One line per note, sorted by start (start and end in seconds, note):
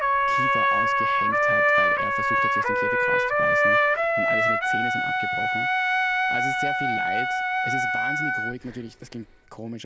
0.00 1.31 C#5
1.31 1.97 D5
1.97 2.63 C#5
2.64 3.29 B4
3.29 3.95 D5
3.96 4.61 E5
4.61 8.56 F#5